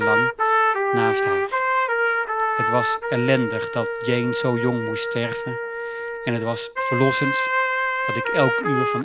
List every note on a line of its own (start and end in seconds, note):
0.00 0.34 A#4
0.38 0.75 A4
0.75 1.50 G4
1.51 1.88 C5
1.88 2.25 A#4
2.27 3.01 A4
3.01 6.75 A#4
6.75 8.24 C5
8.24 8.62 A#4
8.64 9.01 G#4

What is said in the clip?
lang, naast haar. Het was ellendig dat Jane zo jong moest sterven en het was verlossend dat ik elk uur van